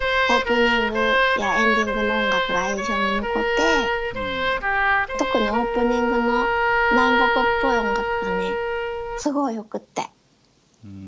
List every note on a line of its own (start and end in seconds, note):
0.00 0.45 C5
0.45 0.91 A#4
0.94 1.40 C5
1.40 1.86 C#5
1.86 2.77 C5
2.77 3.22 C#5
3.22 4.14 A#4
4.14 4.60 C5
4.61 5.07 G4
5.08 5.52 C5
5.52 9.21 A#4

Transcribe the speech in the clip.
オープニングやエンディングの音楽が印象に残って、うん。特にオープニングの南国っぽい音楽がね、すごいよくって。